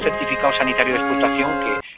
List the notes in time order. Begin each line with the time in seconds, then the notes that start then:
0.00 G#3 G#4 C5 D#5
0.88 C#4 C#5 F5
1.37 C5